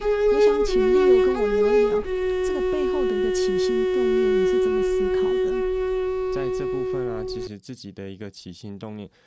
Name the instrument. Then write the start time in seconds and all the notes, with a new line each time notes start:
viola
0.01 G#4
0.68 F#4
1.34 G#4
2.04 F#4